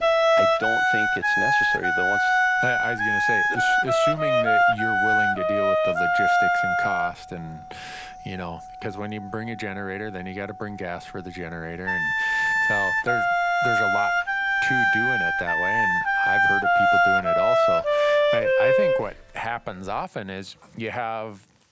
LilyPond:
\new Staff \with { instrumentName = "clarinet" } { \time 4/4 \tempo 4 = 101 e''4 fis''4 gis''4 fis''4~ | fis''4 gis''4 fis''8 e''8 dis''8 f''8 | fis''4 dis''4 f''2 | fis''1~ |
fis''1 | a''2 f''2 | g''2 a''4 g''4 | f''4 e''4 d''4 c''4 | }